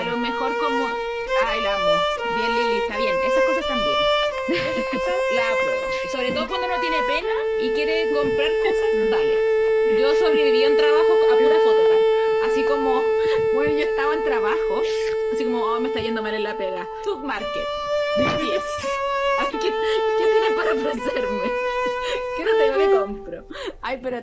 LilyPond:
\new Staff \with { instrumentName = "violin" } { \time 4/4 \tempo 4 = 83 ais'4.~ ais'16 c''16 d''4 ais'4 | c''4 d''4 c''2~ | c''4 b'4 a'2~ | a'1~ |
a'1~ | a'1 | d''2 cis''4 a'4~ | a'4 b'2 a'8 g'8 | }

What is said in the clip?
a lo mejor como ay la amo. Bien Lili está bien. Esas cosas están bien. Esas cosas las apruebo. Sobre todo cuando uno tiene pena y quiere comprar cosas dale. Yo sobreviví en trabajo a pura fotocar así como bueno yo estaba en trabajo así como oh me está yendo mal en la pega Tug Market 10 a ver, ¿qué, ¿qué tienes para ofrecerme? ¿Qué no tengo que compro? Ay, pero